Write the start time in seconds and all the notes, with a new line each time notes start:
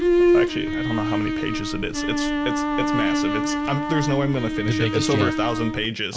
0.00 F4
0.48 D#4
1.93 D4
4.36 D#4